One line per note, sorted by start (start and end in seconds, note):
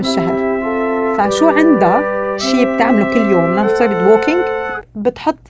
0.00 1.20 C4
0.00 0.60 E4
0.00 0.62 G4
0.00 1.23 E5
0.60 1.20 F4
0.60 1.20 A4
1.20 2.42 G3
1.20 3.60 G4
1.20 2.40 B4
1.20 2.40 D5
2.40 3.62 C4
2.40 4.82 C5
2.40 3.60 E5
3.61 4.82 A3
3.61 4.82 A4
3.61 4.81 F#5